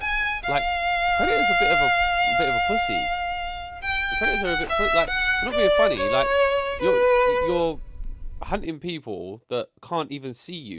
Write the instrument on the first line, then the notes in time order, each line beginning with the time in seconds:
violin
0.00 G#5
0.42 F5
3.81 G5
4.44 F#5
4.69 E5
5.06 F#5
5.51 D5
5.97 C#5
6.79 B4